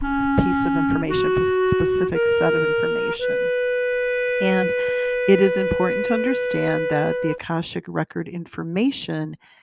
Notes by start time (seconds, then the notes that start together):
0.01 C#4
1.07 F#4
2.11 A#4
3.18 B4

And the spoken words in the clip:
piece of information, specific set of information. And it is important to understand that the Akashic record information